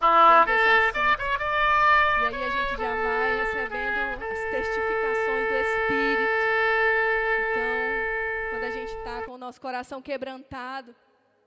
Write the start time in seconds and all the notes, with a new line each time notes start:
0.01 E4
0.46 A4
0.93 D5
1.18 C#5
1.38 D5
2.31 C#5
2.78 A4
3.70 G#4
4.19 A4